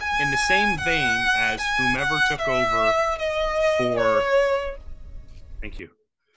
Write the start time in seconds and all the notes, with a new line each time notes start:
0.00 G#5
0.77 F#5
1.58 G#5
1.97 F#5
2.38 E5
3.18 D#5
3.96 C#5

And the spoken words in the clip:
in the same vein as whomever took over for thank you